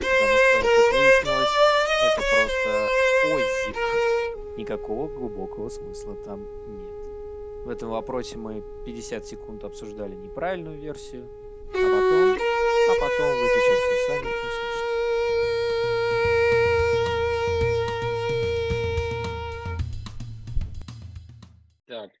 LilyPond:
\new Staff \with { instrumentName = "violin" } { \time 4/4 \tempo 4 = 97 c''4 ais'8 c''8 d''4 dis''8 cis''8 | c''2 ais'4 gis'4~ | gis'1~ | gis'1~ |
gis'2. fis'4 | ais'4 b'2 ais'4~ | ais'1~ | ais'1 | }